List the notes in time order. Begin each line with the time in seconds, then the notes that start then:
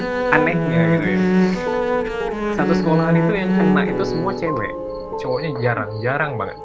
0.00 B3
0.50 E3
1.03 F#3
1.53 B3
2.07 A#3
2.31 G#3
2.59 F#3
2.83 E3
3.35 F#3
3.90 B2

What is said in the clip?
anehnya gitu ya. Satu sekolahan itu yang kena itu semua cewek. Cowoknya jarang jarang banget.